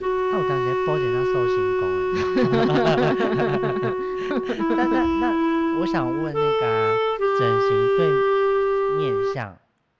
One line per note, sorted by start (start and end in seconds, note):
0.00 4.57 F#4
4.57 6.30 E4
6.32 7.18 A4
7.18 9.36 G4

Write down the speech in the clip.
我当时包姐那寿星公哎，那那那，我想问那个啊，整形对面相